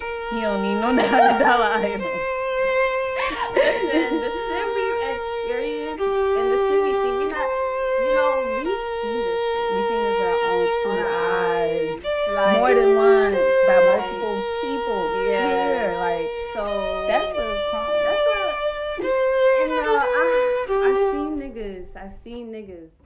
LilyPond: \new Staff \with { instrumentName = "violin" } { \time 4/4 \tempo 4 = 90 ais'2. c''4~ | c''4 ais'2.~ | ais'4 g'2 c''4~ | c''4 ais'2.~ |
ais'2 d''4 g'4 | c''4 ais'2.~ | ais'4 dis''4 d''2~ | d''8 c''4 b'16 a'16 b'4 g'4 | }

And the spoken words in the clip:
He don't need no nine hundred dollar item. Listen, the shit we've experienced and the shit we see, we not, you know, we seen this shit. We seen this with our own two our eyes. eyes. Like, More than once by like- multiple people. Yeah. Here, like so that's a crime. That's a and uh I I seen niggas I've seen niggas